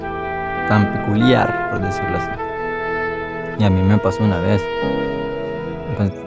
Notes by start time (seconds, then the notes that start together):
0.00 G4
1.18 F4
1.81 G4
2.37 A4
3.59 A#4